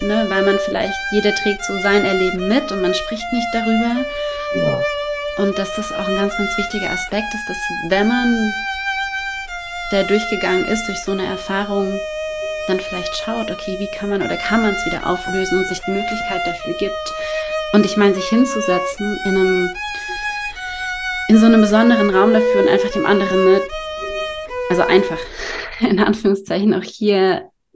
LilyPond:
\new Staff \with { instrumentName = "violin" } { \time 4/4 \tempo 4 = 76 d''4 g''4 f''4 dis''4 | f''4 d''2 dis''4 | f''8 fis''8 gis''4 g''2 | f''2 dis''2~ |
dis''2 f''4 fis''4 | f''4 dis''2 cis''4 | fis''4 gis''4 fis''4 dis''8 cis''8 | b'4 cis''4 dis''4 b'4 | }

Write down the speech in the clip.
ne, weil man vielleicht, jeder trägt so sein Erleben mit und man spricht nicht darüber. Ja. Und dass das auch ein ganz, ganz wichtiger Aspekt ist, dass wenn man da durchgegangen ist durch so eine Erfahrung, dann vielleicht schaut, okay, wie kann man oder kann man es wieder auflösen und sich die Möglichkeit dafür gibt, und ich meine, sich hinzusetzen in einem, in so einem besonderen Raum dafür und einfach dem anderen, ne, also einfach, in Anführungszeichen, auch hier